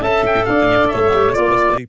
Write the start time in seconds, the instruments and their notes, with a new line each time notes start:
0.00 tuba C#4, clarinet A4, flute E5, oboe A5
0.26 oboe G5
0.44 tuba D4, flute D5, oboe F5
0.87 flute C#5, oboe E5
0.94 tuba A3
1.12 clarinet G4
1.32 tuba A#3, clarinet F4, oboe D5, flute D5